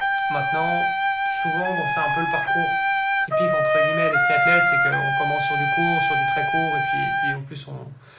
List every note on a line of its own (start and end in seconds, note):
0.00 1.63 G5
1.63 2.45 G#5
2.46 3.28 G5
3.30 4.12 D#5
4.12 4.91 F5
4.91 7.37 G5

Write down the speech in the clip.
maintenant, souvent, bon, c'est un peu le parcours typique entre guillemets des triathlètes, c'est qu'on commence sur du court, sur du très court, et puis, puis en plus on,